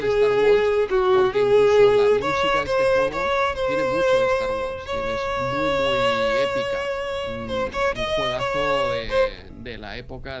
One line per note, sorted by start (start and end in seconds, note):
0.00 0.88 G#4
0.90 1.33 F#4
1.33 2.21 G#4
2.21 2.65 C#5
2.66 3.10 C5
3.12 3.55 C#5
3.55 4.85 C5
4.85 7.47 C#5
7.47 7.69 C5
7.73 7.95 C#5
7.95 8.38 D#5
8.38 9.04 C#5
9.09 9.31 C5